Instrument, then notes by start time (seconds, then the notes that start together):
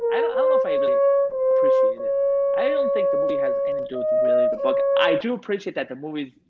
horn
0.00 A#4
0.32 C5
0.64 C#5
1.30 C5
1.97 C#5
3.92 D#5
4.57 C#5